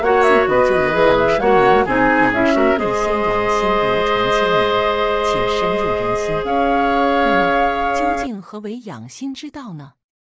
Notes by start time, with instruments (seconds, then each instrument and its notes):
0.00 bassoon A#3, clarinet F#4, oboe C#5, flute F#5
0.22 flute E5
0.47 bassoon B3, oboe B4, flute D#5
0.91 bassoon E3, clarinet G#4
1.17 flute E5
1.39 bassoon A#3, clarinet F#4, oboe C#5, flute F#5
1.85 bassoon C4, clarinet D#4, oboe G#4, flute G#5
2.31 bassoon C#4, clarinet E4, flute E5
2.53 clarinet F#4, oboe A#4
2.77 bassoon G#3, clarinet G#4, oboe C5, flute D#5
6.43 bassoon C#4, oboe C#5, flute F5